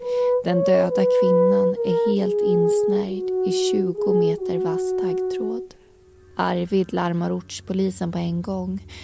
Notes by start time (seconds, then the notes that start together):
0.00 B4
0.44 C#5
0.88 B4
1.76 A#4
2.17 G#4
3.07 F#4
3.94 G#4
4.37 F#4